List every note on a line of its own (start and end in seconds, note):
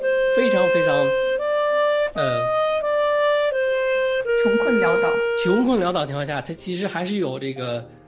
0.00 1.38 C5
1.38 2.08 D5
2.14 2.81 D#5
2.81 3.52 D5
3.52 4.22 C5
4.24 5.66 A#4